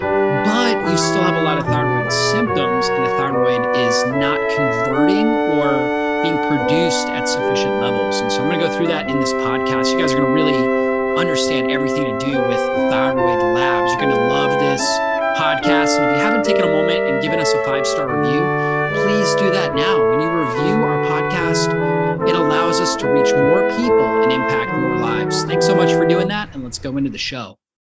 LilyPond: <<
  \new Staff \with { instrumentName = "trumpet" } { \time 4/4 \tempo 4 = 73 b'4~ b'16 cis''8. d''4 cis''4 | d''4 e''4 fis''2~ | fis''4 g''4.~ g''16 e''4~ e''16~ | e''2. g''4 |
a''4 g''4 a''8 g''8 f''4 | e''2 d''2 | cis''4 b'2 a'4 | b'4 c''4. b'16 a'16 g'4 | }
  \new Staff \with { instrumentName = "horn" } { \time 4/4 g'2 fis'8 gis'8 ais'4 | b'4 a'2. | b'2. g'4~ | g'2. c''4~ |
c''4 b'4 e''4 d''4~ | d''4 cis''4 a'4 b'4 | a'2 gis'4 e'4~ | e'2 fis'4 e'4 | }
  \new Staff \with { instrumentName = "trombone" } { \time 4/4 d'4 e'4 d'8 e'8 fis'4~ | fis'4 e'4 d'2~ | d'2. c'4~ | c'2. g'8 e'8 |
f'2 e'4 a'4 | ais'4 a'8 g'8 fis'4 e'4~ | e'4 fis'4 e'8 d'8 c'4 | b4 a4 fis4 b4 | }
  \new Staff \with { instrumentName = "tuba" } { \time 4/4 g4 e4 b,4 fis4 | b4 cis'4 d'2 | b4 g2 c'4~ | c'2. b8 c'8 |
f'4 gis4 cis'4 d'4 | g4 a4 d4 gis4 | a4 d4 e4 a4 | gis4 a4 dis4 e4 | }
>>